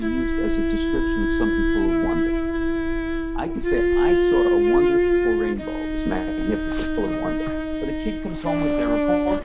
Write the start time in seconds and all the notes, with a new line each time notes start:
0.00 E4
3.63 F4
5.57 D#4
8.44 D4